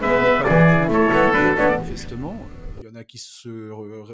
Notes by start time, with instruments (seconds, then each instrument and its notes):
0.00 double bass G#3, horn B3, oboe B4, trumpet E5
0.43 double bass E3, horn E4, oboe G#4, trumpet D5
0.88 double bass A3, oboe A4, trumpet C#5
1.13 double bass B3
1.33 double bass D4, horn F#4, trumpet B4
1.56 double bass B3, horn D4, trumpet C#5
1.68 trumpet D5